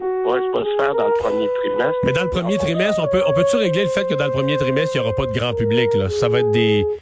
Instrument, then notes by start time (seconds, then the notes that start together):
horn
0.00 F#4
0.61 G#4
0.91 A#4
1.20 B4
2.44 C#5
2.73 D#5
3.04 C#5
3.63 C5
5.48 A#4
6.06 G#4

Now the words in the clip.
pas, pas se faire dans le premier trimestre. Mais dans le premier trimestre, on peut on peut-tu régler le fait que dans le premier trimestre, il n'y aura pas de grand public là? Ça va être des